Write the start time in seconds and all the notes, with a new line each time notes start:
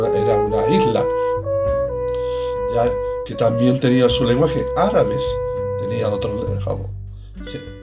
0.01 G#4
0.49 A4
0.94 B4
1.43 C#5
1.88 B4
3.31 C#5
3.81 B4